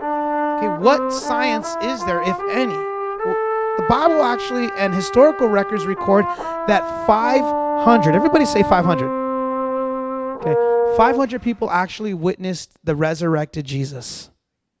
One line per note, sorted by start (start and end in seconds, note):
0.00 0.80 D4
0.81 1.21 C4
1.22 1.61 D4
1.61 2.00 E4
2.00 2.39 F4
2.39 3.18 G4
3.18 3.98 A4
4.01 5.96 G4
5.96 6.36 F4
6.41 7.20 E4
7.20 8.79 D4
8.79 10.39 C4
10.41 11.21 A#3